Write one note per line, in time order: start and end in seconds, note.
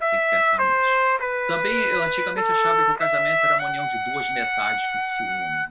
0.00 0.58 E5
0.58 1.18 C5
1.19 2.36 B4
2.36 2.96 A4
2.99 3.59 E5
3.59 5.69 F#5